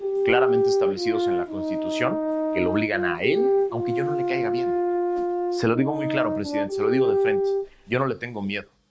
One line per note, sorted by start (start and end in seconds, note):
0.00 0.96 G4
0.96 1.45 F4
1.45 2.92 D#4
2.92 3.16 F4
3.20 3.69 G4
3.69 5.68 F4
5.71 6.43 D#4
6.43 6.68 D4
6.68 7.67 G4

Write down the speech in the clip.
claramente establecidos en la Constitución, que lo obligan a él, aunque yo no le caiga bien. Se lo digo muy claro, presidente, se lo digo de frente. Yo no le tengo miedo